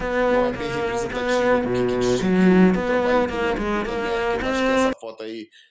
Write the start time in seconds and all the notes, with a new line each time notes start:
0.00 B3
0.55 A#3
1.12 B3
1.64 B2
2.21 F#3
2.74 B3
3.29 A#3
3.57 G#3
3.85 A#3
4.41 C4